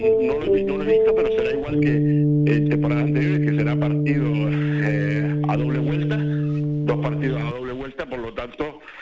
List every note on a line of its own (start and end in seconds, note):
0.00 0.42 A3
0.45 0.84 G3
0.84 1.67 A3
1.68 7.51 D3